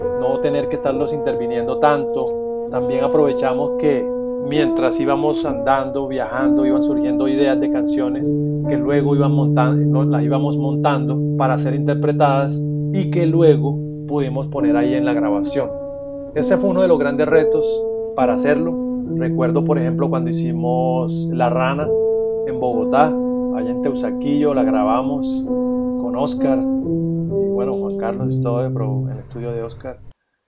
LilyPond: \new Staff \with { instrumentName = "tuba" } { \time 4/4 \tempo 4 = 66 b4 ais2 b4~ | b4 e'4 cis'4 d'4~ | d'4 d8 d'16 d2~ d16~ | d1 |
d'4 cis'4 b4 a4 | b4 e2. | a4 b2 c'4 | b4 c'8 e8 g4 c4 | }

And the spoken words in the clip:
no tener que estarlos interviniendo tanto. También aprovechamos que mientras íbamos andando, viajando, iban surgiendo ideas de canciones que luego iban montando, las íbamos montando para ser interpretadas y que luego pudimos poner ahí en la grabación. Ese fue uno de los grandes retos para hacerlo. Recuerdo, por ejemplo, cuando hicimos La Rana en Bogotá, allá en Teusaquillo, la grabamos con Oscar y bueno, Juan Carlos y todo, pero en el estudio de Oscar.